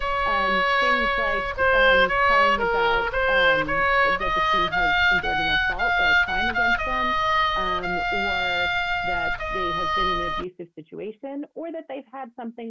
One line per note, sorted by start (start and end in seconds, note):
0.00 1.54 C#5
1.57 2.08 C5
2.08 2.58 C#5
2.58 3.10 A#4
3.12 3.64 C5
3.67 4.19 C#5
4.19 4.71 D#5
4.71 5.22 F5
5.22 5.74 F#5
5.78 6.26 F5
6.26 6.52 F#5
6.54 6.78 F5
6.78 7.82 D#5
7.82 9.38 F5
9.38 10.43 D#5